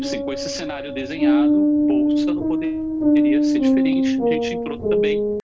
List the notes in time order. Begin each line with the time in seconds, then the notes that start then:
0.00 C#4
1.17 D4
2.39 D#4
3.01 D4
3.59 C4
4.19 A#3
4.82 G#3